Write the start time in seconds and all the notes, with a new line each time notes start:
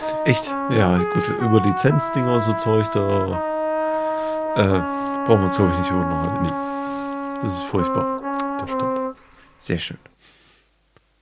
0.00 D#4
0.45 C#4
0.96 G#4
1.39 F#4
1.88 E4
3.30 D#4
4.68 C#4
7.76 C4
8.20 C#4
8.67 C4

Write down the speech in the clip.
Echt? Ja, gut, über Lizenzdinger und so Zeug, da äh, brauchen wir uns, glaube ich, nicht unterhalten. Nee. Das ist furchtbar. Das stimmt. Sehr schön.